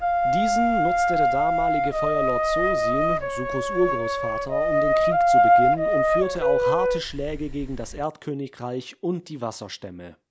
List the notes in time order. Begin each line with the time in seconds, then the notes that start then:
0.00 F5
1.91 D#5
3.20 C#5
4.48 D#5
5.11 F5
5.76 D#5
6.21 C#5
6.39 B4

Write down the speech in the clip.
Diesen nutzte der damalige Feuerlord Zosin, Sukos Urgroßvater, um den Krieg zu beginnen und führte auch harte Schläge gegen das Erdkönigreich und die Wasserstämme.